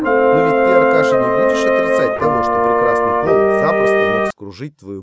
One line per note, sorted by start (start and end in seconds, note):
0.00 2.18 A3
0.00 2.14 C4
0.00 2.17 C5
0.00 1.11 F5
1.11 2.18 D#5
2.19 3.25 A#3
2.19 3.25 F4
2.19 4.30 A#4
2.19 3.26 D5
3.25 4.30 G3
3.25 4.30 G4
3.25 4.30 D#5